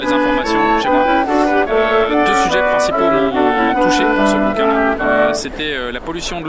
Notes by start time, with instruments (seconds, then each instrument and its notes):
0.00 bassoon B3, clarinet D4, oboe B4, flute G#5
0.42 bassoon A3, clarinet E4, oboe C#5, flute A5
0.83 bassoon B3, clarinet D4, oboe B4, flute G5
1.04 bassoon C#4, clarinet E4
1.24 bassoon D4, clarinet F#4, oboe A4, flute F#5
1.45 clarinet G4, oboe B4
1.65 bassoon A3, clarinet A4, oboe C#5, flute E5
2.08 bassoon D4, oboe D5, flute F#5
2.29 bassoon C#4
2.47 bassoon B3, oboe F#4, clarinet B4, flute D5
2.90 bassoon C#4, oboe E4, clarinet A4, flute E5
3.10 clarinet G4
3.31 bassoon D4, clarinet F#4, oboe A4, flute F#5
3.55 bassoon C#4, clarinet E4
3.73 bassoon B3, clarinet D4, oboe B4
3.96 bassoon A3
4.15 bassoon G3, flute E5
4.55 bassoon A3, clarinet C#4, oboe A4
4.74 oboe G4
4.97 bassoon D3, clarinet A3, oboe F#4, flute D5